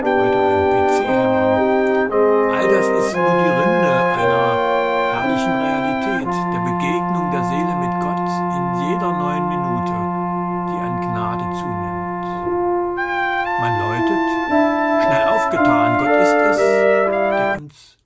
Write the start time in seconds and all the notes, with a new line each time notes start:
0.00 B3 D4 G4 G5
1.05 C4 D#4 C5
1.56 G4
2.08 G#3 C4 G#4 D#5
2.60 G3 A#4
3.11 F3 F4 C5 G#5
4.17 A#3 C#5 G5
5.17 C4 E4 C5
6.22 F3 F4 A5
12.45 F4
12.96 G5
13.45 A5
13.95 E4
14.49 D4 E4 E5
15.02 C#4
15.55 D4 F4 F5
16.05 A4 D5
16.55 G3 A#4 E5
17.05 E4
17.12 F5
17.31 G5